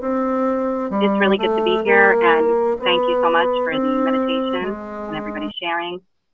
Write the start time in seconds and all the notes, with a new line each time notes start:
0.00 C4
0.90 G3
1.38 A3
1.84 A#3
2.79 B3
3.70 C4
4.61 G#3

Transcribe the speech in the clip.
it's really good to be here, and thank you so much for the meditation and everybody sharing.